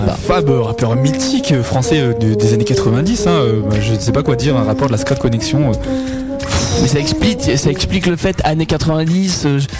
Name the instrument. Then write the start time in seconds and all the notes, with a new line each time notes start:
tuba
0.00 F#3
0.23 G#3
0.45 A#3
0.91 C4
1.36 C#4
1.84 A#3
2.29 G#3
2.69 G3
3.16 G#3
3.60 C#4
4.05 C4
4.24 A#3
4.48 C4
4.97 C#4
5.37 D#4
5.61 C#4
5.85 C4
6.27 C#4
6.71 A#3
6.98 D#4
7.20 B3
7.37 C#4
7.63 F#3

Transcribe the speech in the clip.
ben, pas. Fab, euh, rappeur mythique français de- des années 90. Hein, je ne sais pas quoi dire, un rappeur de la Scrat Connexion. Mais ça explique, ça explique le fait, années 90, euh,